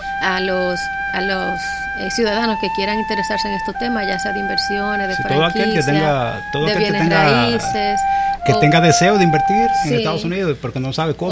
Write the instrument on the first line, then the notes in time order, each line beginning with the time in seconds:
flute
0.00 G5
2.24 A5
3.73 G5
6.16 G#5
7.62 G5
8.38 F5
9.12 G5